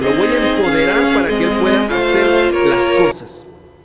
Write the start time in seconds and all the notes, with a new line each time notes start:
0.00 C4 D#4 G#4 D#5
0.62 C#4 F5
1.27 G#3 C4 D#5
1.88 A3 F4 C5 F5
2.50 A#3 A#4 C#5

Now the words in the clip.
Lo voy a empoderar para que él pueda hacer las cosas